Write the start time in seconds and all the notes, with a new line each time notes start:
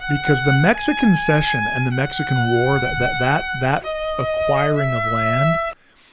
0.00 F#5
0.73 G#5
1.90 F#5
3.83 D#5
4.77 E5